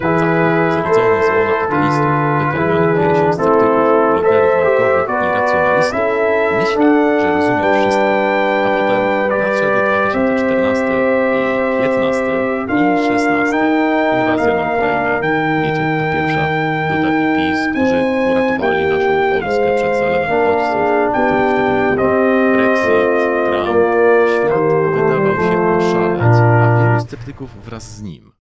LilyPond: <<
  \new Staff \with { instrumentName = "trumpet" } { \time 4/4 \tempo 4 = 71 b'4 c''4 b'2 | a'4 e''4 d''4 e''4 | fis''4 g''2 d''4 | e''2. f''4 |
g''4 f''4 g''2~ | g''4 gis''4 g''4 f''4~ | f''4 g''4 dis''2 | d''4 c''2 ais'4 | }
  \new Staff \with { instrumentName = "horn" } { \time 4/4 gis'4 a'2 gis'4 | e'4 c''4 b'4 a'4~ | a'4 b'2. | c''2. ais'4~ |
ais'1~ | ais'4 c''4 g'4 c''4 | ais'8 gis'8 g'2 f'4~ | f'4 g'4 f'2 | }
  \new Staff \with { instrumentName = "trombone" } { \time 4/4 e'2 f'4 e'8 d'8 | c'4 a'8 g'8 fis'4 e'4 | d'2. g'4~ | g'2. f'4 |
dis'4. d'8 dis'2~ | dis'1 | d'2 c'2 | ais4. a16 g16 a4 d'4 | }
  \new Staff \with { instrumentName = "tuba" } { \time 4/4 e4 a4 d4 e4 | a2 b4 cis'4 | d'4 g2. | c'2. d'4 |
dis'4 ais4 dis2 | dis'4 c'4 ais4 gis4 | ais4 b4 c'4 a4 | ais4 dis4 f4 ais,4 | }
>>